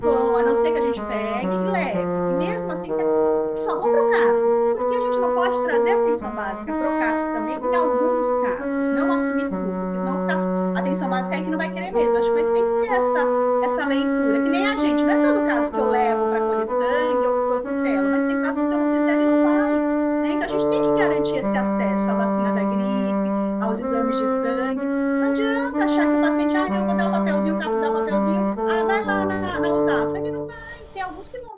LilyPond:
\new Staff \with { instrumentName = "bassoon" } { \time 4/4 \tempo 4 = 63 ais4 gis8 fis8 f4 dis4 | ais4 b4 ais8 gis8 dis'4 | b4 cis'4 fis2~ | fis8 ais4 b4 cis'4 d'8~ |
d'8 a4 b4 cis'4 d'8~ | d'4. d4 g4.~ | g4 c'4 cis'4 d'4 | g4 a8 g8 a8 g,8 d4 | }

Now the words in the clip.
vão, a não ser que a gente pegue e leve. E mesmo assim, tem que só vão para o CAPES. Por que a gente não pode trazer atenção básica para o CAPES também, em alguns casos? Não assumir tudo, porque senão ficar atenção básica aí que não vai querer mesmo. Acho, mas tem que ter essa, essa leitura, que nem a gente. Não é todo caso que eu levo para colher sangue ou que eu tutelo, mas tem casos que se eu não fizer, ele não vai. Né? Então, a gente tem que garantir esse acesso à vacina da gripe, aos exames de sangue. Não adianta achar que o paciente, ah, eu vou dar o papelzinho, o CAPS dá o papelzinho, ah, vai lá na, na USAF. Ele não vai, tem alguns que vão,